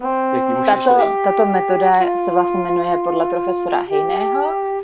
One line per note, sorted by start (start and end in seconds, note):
0.00 0.95 C4
0.95 1.91 G4
1.95 3.86 F4
3.86 4.83 G4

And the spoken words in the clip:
Jaký tato, tato metoda se vlastně jmenuje podle profesora Hejného.